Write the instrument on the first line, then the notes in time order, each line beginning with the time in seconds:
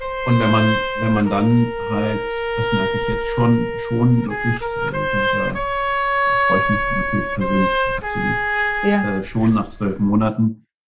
oboe
0.00 C5
1.25 A#4
4.28 G#4
4.60 A#4
4.92 C5
5.53 C#5
7.39 C5
8.02 G#4